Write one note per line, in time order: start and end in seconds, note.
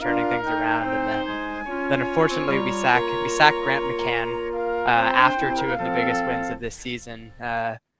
0.00 0.41 D4
0.00 0.40 F4
0.00 0.81 A#4
0.00 0.41 F5
0.40 1.64 D#4
0.40 0.82 D#4
0.40 1.24 G5
0.81 1.24 C4
0.81 1.64 C5
1.24 1.65 G#3
1.24 2.48 G#5
1.64 2.27 C#4
1.64 5.16 F4
1.64 4.52 C#5
2.28 2.48 C4
2.48 2.89 G3
2.48 4.52 A#5
2.91 4.92 A#3
4.52 4.95 A#4
4.52 4.93 F5
4.92 5.34 C4
4.92 5.56 C5
4.92 5.66 G5
5.16 5.36 D4
5.36 5.78 C3
5.36 5.77 E4
5.56 5.76 A#4
5.66 6.58 F5
5.78 6.60 F3
5.78 6.60 C4
5.78 6.60 A4